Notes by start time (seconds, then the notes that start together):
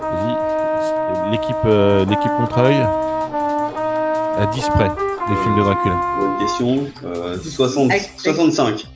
0.00 D#4
2.09 D4
2.50 D#4
3.30 D4
3.74 D#4
4.60 D4
4.96 G4
5.19 F4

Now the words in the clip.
Vas-y, l'équipe euh, l'équipe Montreuil, à 10 près, des Euh, films de Dracula. Bonne question. Euh, 60, Avec- 65.